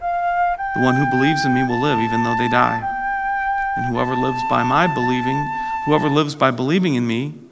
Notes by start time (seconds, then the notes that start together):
0.00 F5
0.57 G5
1.68 A5
2.80 G5
3.93 A5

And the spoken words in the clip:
The one who believes in me will live even though they die. And whoever lives by my believing, whoever lives by believing in me